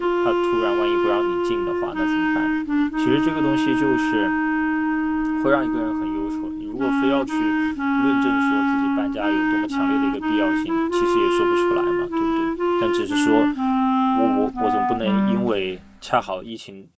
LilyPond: \new Staff \with { instrumentName = "clarinet" } { \time 4/4 \tempo 4 = 124 f'1 | dis'4. d'8 dis'2~ | dis'1~ | dis'2 cis'4 dis'4 |
cis'2. dis'4 | cis'4 dis'4 e'8 f'4.~ | f'4 e'4 f'4 d'4 | c'2 b4 g4 | }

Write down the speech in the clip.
他突然万一不让你进的话，那怎么办？其实这个东西就是会让一个人很忧愁。你如果非要去论证说自己搬家有多么强烈的一个必要性，其实也说不出来嘛，对不对？但只是说我我我总不能因为恰好疫情。